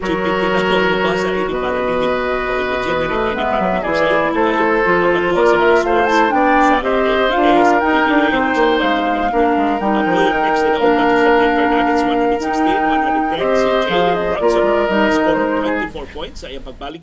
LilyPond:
<<
  \new Staff \with { instrumentName = "flute" } { \time 4/4 \tempo 4 = 121 cis''2. dis''4~ | dis''2~ dis''8. e''4 d''16~ | d''8. c''2 d''8 e''8 f''16~ | f''16 a''8 g''4 dis''4 f''4 g''16~ |
g''4.~ g''16 f''2 g''16~ | g''4.~ g''16 f''2~ f''16~ | f''4 g''2 dis''4 | f''8 dis''8 d''4 dis''4 c''4 | }
  \new Staff \with { instrumentName = "oboe" } { \time 4/4 ais'2. b'4~ | b'2.~ b'8. gis'16~ | gis'8. a'2 ais'4 c''16~ | c''8. d''4 c''4. ais'8.~ |
ais'8. c''2 ais'4~ ais'16~ | ais'1~ | ais'2. c''4~ | c''4 ais'2~ ais'8 gis'8 | }
  \new Staff \with { instrumentName = "clarinet" } { \time 4/4 fis'1~ | fis'2~ fis'8. b4 e'16~ | e'4.~ e'16 f'2~ f'16~ | f'16 e'8 d'4 g'4 f'4 dis'16~ |
dis'2~ dis'8. d'4 dis'16~ | dis'4.~ dis'16 d'2~ d'16~ | d'4 dis'2 g'4 | gis'4 f'4 dis'2 | }
  \new Staff \with { instrumentName = "bassoon" } { \time 4/4 fis2. b,4~ | b,4.~ b,16 b8 a8 gis8 fis8 e16~ | e8. a4 f4 ais4 a16~ | a8. b4 c'4 d'4 dis'16~ |
dis'16 d'8 c'8 ais8 gis4 ais8 gis8 g16~ | g16 f8 dis4 ais2~ ais16~ | ais4 dis'2 c'4 | f4 ais8 gis8 g8 dis8 gis4 | }
>>